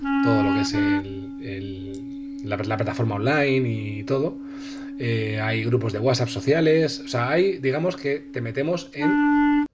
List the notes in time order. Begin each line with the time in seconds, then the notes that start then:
0.00 C#4
0.71 D4
1.01 C#4
8.98 D4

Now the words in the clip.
todo lo que es la plataforma online y todo. Eh, hay grupos de WhatsApp sociales, o sea, hay, digamos que te metemos en